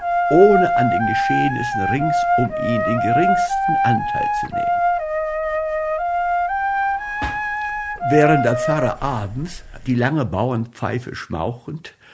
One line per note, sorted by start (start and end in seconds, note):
0.00 0.99 F5
0.99 1.48 G5
1.48 1.71 G#5
1.71 1.96 G5
1.98 2.48 F5
2.49 2.97 D#5
2.97 3.47 F5
3.48 3.97 G5
3.97 4.47 G#5
4.51 4.98 F5
4.98 5.98 D#5
5.98 6.47 F5
6.47 6.97 G5
6.97 7.97 G#5
7.99 8.46 F5
8.46 8.96 D#5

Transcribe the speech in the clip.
ohne an den Geschehnissen rings um ihn den geringsten Anteil zu nehmen. Während der Pfarrer abends, die lange Bauernpfeife schmauchend,